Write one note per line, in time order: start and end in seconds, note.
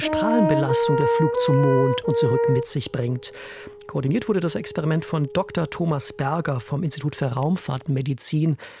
0.02 0.66 D#4
0.66 1.33 A#4
1.33 2.00 B4
2.04 2.68 A#4
2.68 8.07 G#4